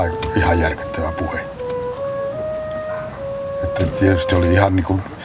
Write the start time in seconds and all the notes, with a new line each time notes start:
0.00 A4
0.76 C#5
1.56 B4
1.94 C#5
2.31 D#5
3.13 C#5
3.90 C5